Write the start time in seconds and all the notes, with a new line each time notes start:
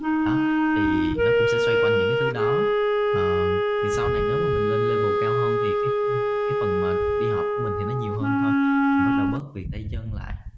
0.00 D#4
1.15 A#4
2.34 G#4
8.19 C#4